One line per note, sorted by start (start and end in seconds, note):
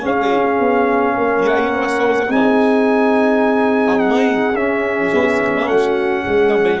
0.00 2.26 C#4
0.00 0.58 C#4
0.00 1.14 G#4
0.00 1.46 F5
0.58 1.15 B3
1.17 2.28 A#3
1.17 2.29 A#4
1.46 2.31 F#5
2.27 4.54 C4
2.27 4.53 D#4
2.27 5.68 G#4
2.27 3.99 G#5
3.99 4.55 F#5
4.54 5.11 C#4
4.54 6.80 C#4
4.54 5.67 E5
5.13 5.67 B3
5.67 6.23 A3
5.67 6.23 F#4
5.67 6.80 F#5
6.23 6.80 G#3
6.23 6.79 G#4